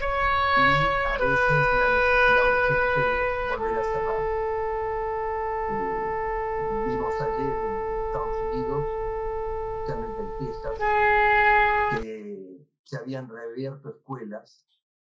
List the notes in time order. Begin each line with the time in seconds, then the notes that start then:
0.00 C#5
1.18 B4
3.58 A4
10.78 G#4